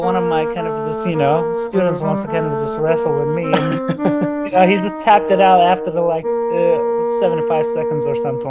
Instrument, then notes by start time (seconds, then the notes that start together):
bassoon
0.01 A#3
0.55 A3
1.12 A#3
1.72 F3
2.01 G3
2.25 A3
2.85 A#3
3.41 C4
3.96 D4
4.51 D#4
5.10 D#3
6.21 A#3